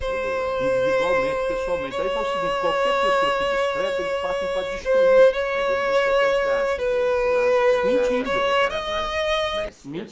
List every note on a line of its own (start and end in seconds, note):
0.00 1.90 C5
1.90 4.81 C#5
4.85 5.33 C5
5.33 6.78 C#5
6.78 8.23 B4
8.25 8.69 C#5
8.69 9.66 D#5